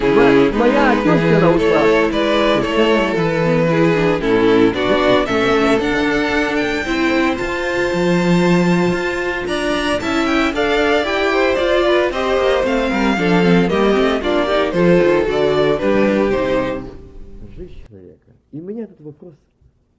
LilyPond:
<<
  \new Staff \with { instrumentName = "violin" } { \time 4/4 \tempo 4 = 114 gis'4 b'2 cis''4 | d''4 cis''4 b'2 | a'4 d''4 e''4 fis''4~ | fis''8 g''4. a''2~ |
a''2 ais''4 a''8 g''8 | f''4 g''4 d''4 dis''4 | f''2 dis''4 d''4 | c''4 d''4 b'4 c''4 | }
  \new Staff \with { instrumentName = "violin" } { \time 4/4 e'4 dis'4 gis'4 a'4 | b'4 a'2 gis'4 | e'4 fis'4 a'2~ | a'4 c''2.~ |
c''2 d''4 e''4 | d''4. c''4 b'8 c''4~ | c''8 ais'8 a'4 g'4 f'8 g'8 | a'2 g'2 | }
  \new Staff \with { instrumentName = "viola" } { \time 4/4 cis'4 b4 e'2~ | e'2~ e'8 b8 e'8 d'8 | cis'4 d'4 cis'4 d'4~ | d'4 e'4 f'2~ |
f'2. e'4 | a'4 g'4 f'4 g'4 | c'4 d'8 c'8 ais8 c'8 d'8 dis'8 | f'4 fis'4 d'4 dis'4 | }
  \new Staff \with { instrumentName = "cello" } { \time 4/4 cis4 gis4 e4 a4 | gis4 a4 e2 | a,4 b4 a4 d'4~ | d'4 c'4 f'4 f4~ |
f4 f'4 d'4 cis'4 | d'4 e'4 f'4 c'8 ais8 | a8 g8 f4 g8 a8 ais4 | f8 dis8 d4 g4 c4 | }
>>